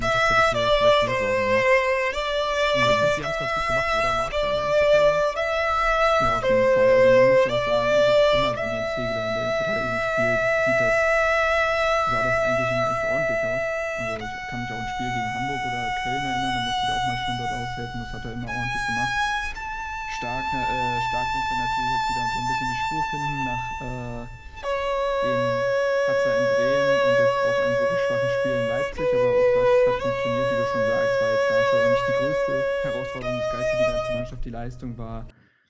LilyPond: \new Staff \with { instrumentName = "violin" } { \time 4/4 \tempo 4 = 56 e''8 d''8 c''4 d''4 e''4 | d''4 e''4 c''4 d''4 | e''1~ | e''4~ e''16 fis''2~ fis''8.~ |
fis''4~ fis''16 gis''4 a''4.~ a''16~ | a''2. cis''4~ | cis''2. b'4 | cis''2. dis''4 | }